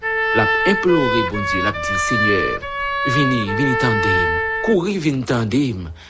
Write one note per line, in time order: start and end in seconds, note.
0.02 0.87 A4
0.87 1.30 B4
1.33 1.73 C#5
1.73 2.60 D5
2.61 3.46 C#5
3.46 4.76 A4